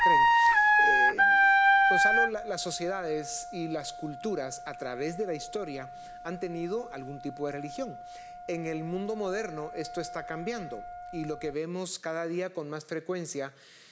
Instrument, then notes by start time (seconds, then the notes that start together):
trumpet
0.00 A#5
0.53 G#5
1.17 G5
2.31 F5